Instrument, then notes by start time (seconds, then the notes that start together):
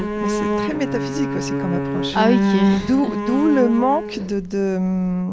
cello
0.00 G#3
0.73 C#3
2.13 G3
2.79 G#3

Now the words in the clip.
mais c'est très métaphysique aussi comme approche. ah oui est- D'où le manque de, de,